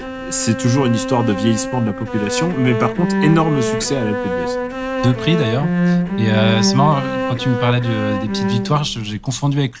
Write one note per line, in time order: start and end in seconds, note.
0.00 2.06 C4
2.06 2.50 B3
2.51 2.95 A3
2.96 3.39 G3
3.39 3.83 A3
3.83 4.70 B3
4.70 5.14 C4
5.14 5.58 A3
5.61 6.05 F3
6.08 6.92 G3
6.92 7.36 C4
7.37 7.81 B3
7.82 8.27 C4
8.27 8.71 G3